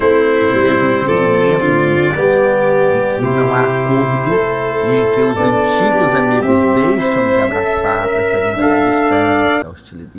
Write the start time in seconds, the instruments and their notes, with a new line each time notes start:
0.00 tuba A3, trombone C4, violin E4, trumpet C5
0.53 tuba G3
1.06 tuba F3, violin A4, trumpet D5
1.59 tuba D3, violin F4
2.15 tuba G3, trombone B3, violin G4
3.20 tuba C3, trombone E4, trumpet C5
4.28 tuba A3, violin A4
5.35 tuba B3, trombone D4, trumpet D5
5.91 violin G4
6.42 tuba C4, trombone C4, trumpet E5
6.96 trombone E4, violin C5
7.49 tuba C#4, trombone A4, violin E5
8.01 trombone A#4
8.55 tuba D4, trumpet F5
8.61 trombone A4
9.11 violin D5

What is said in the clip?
de desentendimento e inimizade, em que não há acordo e em que os antigos amigos deixam de abraçar, preferindo aí a distância